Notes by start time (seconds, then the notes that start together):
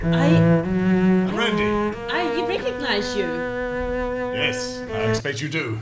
0.02 E3
0.63 F#3
1.30 G#3
1.93 A#3
2.61 B3
4.87 A3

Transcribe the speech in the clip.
I. I'm Randy. I you recognize you. Yes, I expect you do.